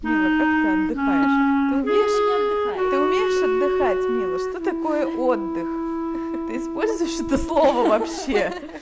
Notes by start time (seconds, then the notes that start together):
0.02 D#4
0.93 C#4
1.83 G#4
2.74 F#4
4.55 E4